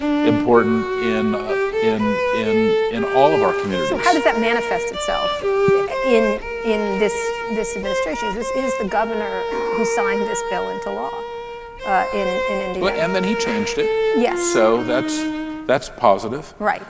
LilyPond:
\new Staff \with { instrumentName = "violin" } { \time 4/4 \tempo 4 = 122 d'4 fis'2 g'8 a'8 | b'4 a'4 g'4. c''8 | ais'2 d''4 g'4 | c''4 ais'2. |
c''8 ais'8 c''4 ais'2~ | ais'1 | c''2 ais'2 | a'4 f'4 dis'2 | }